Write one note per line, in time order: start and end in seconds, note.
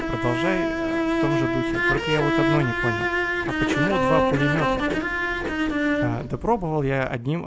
0.00 1.74 E4
1.74 1.96 F4
1.97 2.19 A#4
2.19 2.60 E4
2.60 3.47 F4
3.49 3.71 D#4
3.73 3.90 D4
3.90 4.34 C4
4.36 4.58 D4
4.59 4.79 C4
4.79 4.90 D4
4.93 5.01 D#4
5.01 5.45 F4
5.48 5.70 D#4
5.70 6.14 D4